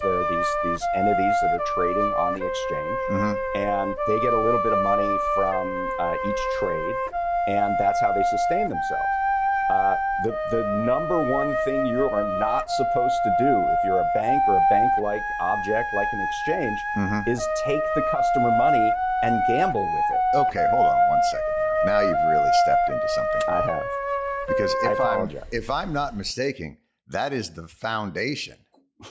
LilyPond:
\new Staff \with { instrumentName = "flute" } { \time 4/4 \tempo 4 = 76 d''4 f''4 d''4 c''4~ | c''4 d''2 c''4~ | c''4 f''2 g''4~ | g''4 dis''2. |
f''2 g''4 gis''4~ | gis''2 dis''4 f''4 | fis''4 gis''8 fis''8 f''4 dis''4 | f''4 dis''4 cis''4 c''4 | }